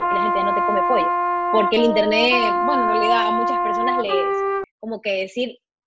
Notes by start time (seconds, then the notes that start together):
0.00 F4
1.74 D#4
2.30 F4
4.08 G4